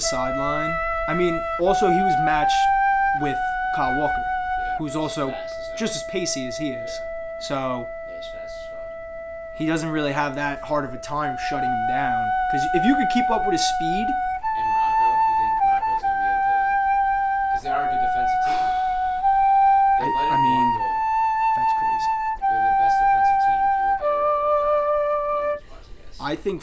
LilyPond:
\new Staff \with { instrumentName = "flute" } { \time 4/4 \tempo 4 = 75 e''2 fis''4 g''4 | fis''2 e''2~ | e''1~ | e''2 fis''2~ |
fis''2 a''4. g''16 a''16 | g''2 fis''2 | g''4 ais''4 a''2 | g''2 d''2 | }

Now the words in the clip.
sideline. I mean, also he was matched with Kyle Walker, Yeah. Who's also as just as pacey as he yeah. is. So yeah, he's fast as fuck. he doesn't really have that hard of a time shutting him down. Because if you could keep up with his speed, And Morocco, you think Morocco's gonna be able to? Because they are a good defensive team. They've I- let in I one goal. that's crazy. They're the best defensive team if you look at it like uh, wise, I guess. I think